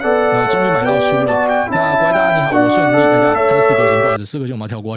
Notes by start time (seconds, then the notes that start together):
0.00 B3 A4 D5 F#5
0.43 A3 C#5
0.81 B3 G4 D5 G5
1.27 F#4 A5
1.48 G5
1.66 C#4 E4 E5 A5
2.12 G5
2.48 D4 F#4 D5 F#5
2.92 A4
3.33 A3 C#5 E5
3.77 G4